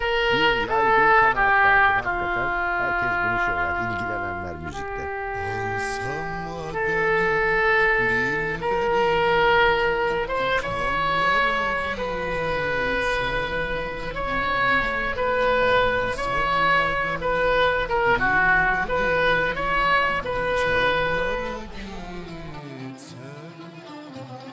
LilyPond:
\new Staff \with { instrumentName = "oboe" } { \time 4/4 \tempo 4 = 89 ais'4 a'4 g'4 f'4~ | f'2. g'4~ | g'2 a'2~ | a'8. ais'2~ ais'8 c''8 cis''16~ |
cis''4.~ cis''16 b'2~ b'16~ | b'4 cis''4. b'4. | cis''4. b'4 ais'8 fis'4 | b'4 cis''4 b'2 | }